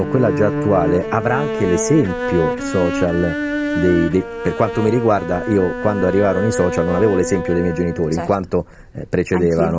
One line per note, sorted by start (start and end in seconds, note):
0.00 1.01 D3
1.01 2.05 A3
2.06 2.58 B3
2.58 3.08 C#4
3.08 4.11 D4
4.11 5.15 A#3
5.15 8.26 B3